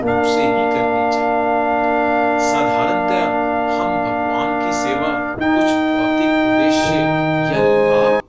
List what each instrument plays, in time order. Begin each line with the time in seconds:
0.00 tuba A#3, trombone D4, horn A#4
0.06 trumpet F5
5.36 tuba D#4, trombone D#4, trumpet G5
6.84 tuba D#3
7.52 tuba G#3, horn C5, trumpet G#5